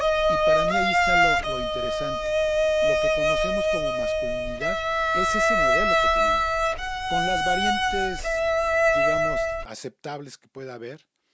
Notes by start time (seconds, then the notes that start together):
0.00 D#5
0.70 F5
1.43 D#5
4.60 E5
6.78 F#5
8.23 E5